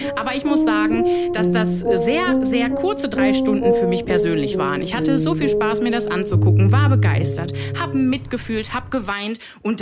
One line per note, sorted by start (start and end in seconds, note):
0.00 0.45 C#4
0.46 0.90 D#4
0.92 1.35 F4
1.35 1.80 F3
1.84 2.26 A#3
2.26 2.69 C4
2.69 3.14 C#4
3.15 3.60 C4
3.61 4.05 A#3
4.07 4.51 G#3
4.51 4.95 F#3
4.95 5.39 D#3
5.40 6.29 G#3
6.31 7.18 G#2
7.18 8.07 C#3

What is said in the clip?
Aber ich muss sagen, dass das sehr, sehr kurze drei Stunden für mich persönlich waren. Ich hatte so viel Spaß, mir das anzugucken, war begeistert, hab mitgefühlt, hab geweint und